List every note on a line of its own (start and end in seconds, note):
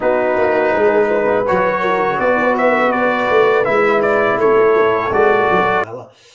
0.00 0.37 B3
0.00 1.45 D#4
0.00 0.71 F#4
0.00 1.46 B4
0.37 0.74 A#3
0.71 1.47 G#3
0.71 1.07 G#4
1.07 1.79 B4
1.46 2.19 F#3
1.46 3.64 F#4
1.46 2.19 C#5
1.79 2.16 A#4
2.19 3.28 B3
2.19 4.40 B4
2.19 2.56 D5
2.57 2.91 E5
2.91 3.64 D5
3.29 3.66 A3
3.64 4.37 G#3
3.64 5.11 E4
3.64 4.01 E5
4.02 4.38 D5
4.37 5.10 A3
4.37 5.84 A4
4.37 5.13 C#5
5.10 5.47 G#3
5.10 5.84 F#4
5.10 5.84 D5
5.50 5.84 F#3